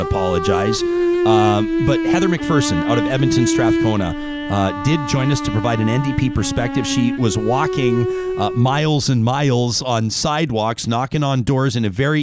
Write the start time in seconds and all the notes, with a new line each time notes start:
0.00 G4
0.78 F4
1.55 E4
2.38 D4
3.13 E4
3.97 D4
6.39 C#4
7.18 F#4